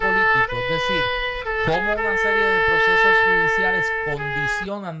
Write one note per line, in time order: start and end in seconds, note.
0.00 0.48 A4
0.48 1.45 B4
1.45 1.70 A4
1.72 1.96 G#4
1.96 4.17 A4
4.17 4.66 G#4